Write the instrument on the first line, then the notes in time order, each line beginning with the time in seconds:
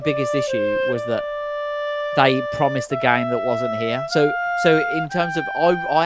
clarinet
0.00 D5
0.48 C5
0.93 D5
2.89 E5
4.09 F5
5.09 G5